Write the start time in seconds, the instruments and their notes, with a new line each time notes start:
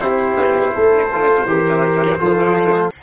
0.00 tuba C4, trombone E4, horn G4, trumpet C5
0.37 tuba B3
0.73 tuba A3, horn A4
1.11 trombone F4
1.44 tuba E3, trombone G4, horn A#4
2.19 tuba F3, trombone F4, horn A4